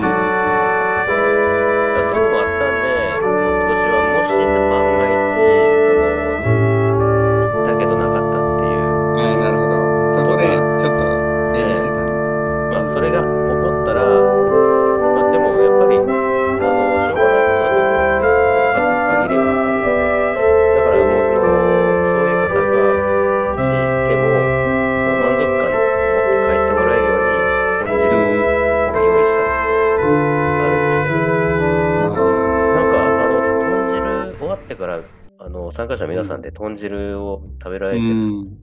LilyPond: <<
  \new Staff \with { instrumentName = "trumpet" } { \time 4/4 \tempo 4 = 56 d''2 cis''4 d''4 | e''2~ e''8 d''4.~ | d''1~ | d''2. e''8 f''8 |
g''4 f''4 e''2 | d''2 e''2~ | e''4 d''4 e''4 c''4 | b'2 a'2 | }
  \new Staff \with { instrumentName = "horn" } { \time 4/4 a'4 b'4 a'2 | b'4 a'4 g'4 f'4~ | f'1 | fis'4 g'2. |
c''4. d''8 e''8 d''8 c''4~ | c''4 b'4 c''2~ | c''2 b'4 a'4~ | a'4 gis'4 e'2 | }
  \new Staff \with { instrumentName = "trombone" } { \time 4/4 fis'4 e'2 d'4~ | d'2 cis'4 a4~ | a1~ | a4 b8 c'8 d'8 b8 c'8 d'8 |
e'4. d'8 g'4 a'4~ | a'4 g'2. | a'2 e'2 | f'4 e'8 d'8 c'2 | }
  \new Staff \with { instrumentName = "tuba" } { \time 4/4 fis4 gis4 a4 fis4 | g4 a4 a,4 d4~ | d1~ | d4 g8 a8 b8 g8 c'8 b8 |
a8 g8 a8 b8 c'8 b8 a8 g8 | f4 g4 c4 c'8 b8 | a8 g8 fis4 gis4 a4 | d4 e4 a2 | }
>>